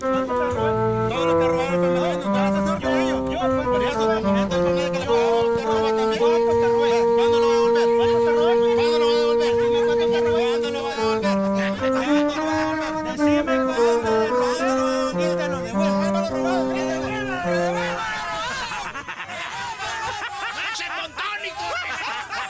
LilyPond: \new Staff \with { instrumentName = "bassoon" } { \time 4/4 \tempo 4 = 107 c'8 b8 a4 e4 f4 | g4 c4 c'8 b8 a8 g8 | f4 ais4 a4 ais4~ | ais1~ |
ais2.~ ais8 a8 | g4 c'8 d'8 dis'4. d'8 | c'8 ais8 a8 b8 c'4 f4 | g4 c2 f4 | }